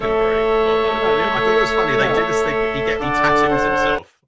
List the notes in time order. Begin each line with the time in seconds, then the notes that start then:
0.00 A3 A4 C#5 E5
2.99 D3 D5 F#5
3.50 C5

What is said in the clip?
him very well, though. Oh, no, did they they? I didn't thought it was funny. They No. do this thing. He get he tattoos himself